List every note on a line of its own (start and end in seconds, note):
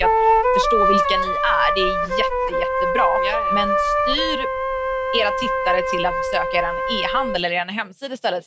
0.01 0.42 A4
0.42 0.62 B4
0.62 1.04 D5
1.04 1.24 C#5
1.24 2.07 D5
2.09 2.29 C5
2.29 2.50 B4
2.51 3.31 C5
3.31 4.15 D5
4.16 7.39 C5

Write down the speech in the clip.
att förstå vilka ni är. Det är jätte, jättebra. Ja, ja. Men styr era tittare till att besöka er e-handel eller er hemsida istället.